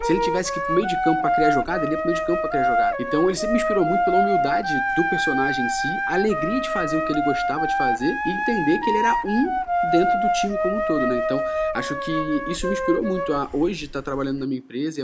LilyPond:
\new Staff \with { instrumentName = "flute" } { \time 4/4 \tempo 4 = 143 ais'4 cis''4 fis''4 f''4 | dis''2 f''4 cis''4 | dis''4 f''2 g''4~ | g''2. dis''4~ |
dis''4 f''4 g''4 gis''4~ | gis''4 ais''4 gis''8 fis''8 f''4~ | f''4 dis''2. | cis''2 c''4 cis''4 | }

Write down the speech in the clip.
Se ele tivesse que ir pro meio de campo para criar jogada, ele ia pro meio de campo para criar jogada. Então, ele sempre me inspirou muito pela humildade do personagem em si, a alegria de fazer o que ele gostava de fazer e entender que ele era um dentro do time como um todo, né? Então, acho que isso me inspirou muito a hoje estar tá trabalhando na minha empresa e